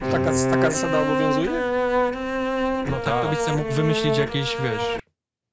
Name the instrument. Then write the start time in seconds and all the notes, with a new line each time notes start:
cello
0.01 C3
0.73 C4
1.44 B3
2.13 C4
2.89 A#3
3.57 A3
4.27 A#3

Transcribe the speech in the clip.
Taka, taka zasada obowiązuje? No tak, to byś sobie mógł wymyślić jakieś, wiesz,